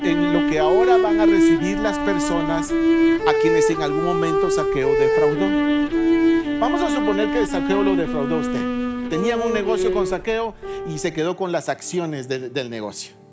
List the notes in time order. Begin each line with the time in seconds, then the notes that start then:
0.00 D4
0.56 F#4
1.06 E4
1.59 D4
2.69 E4
3.19 A4
3.73 G4
4.82 A4
5.35 D4
5.91 E4
6.44 D4
7.49 C#4
8.05 B3
9.10 A#3
9.63 F#3